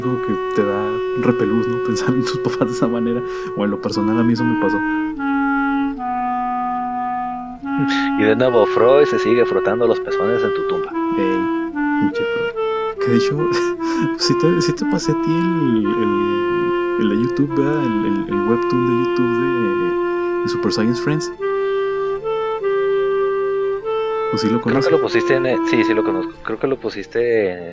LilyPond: \new Staff \with { instrumentName = "clarinet" } { \time 4/4 \tempo 4 = 73 fis'1~ | fis'8. e'8 dis'4 cis'4 b8.~ | b4~ b16 cis'4 fis'4.~ fis'16~ | fis'16 g'4 e'4 d'8 ais'8 a'8 g'16~ |
g'16 f'8 e'8 f'8. d'16 e'4 f'8.~ | f'4~ f'16 e'4 f'4.~ f'16~ | f'2 g'4 a'8 g'8~ | g'4 a'4 g'8 f'8 e'4 | }